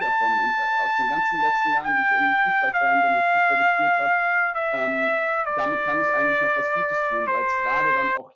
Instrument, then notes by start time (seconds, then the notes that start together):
trumpet
0.00 A5
1.83 G5
2.73 F5
4.54 E5
5.45 D5
7.27 C5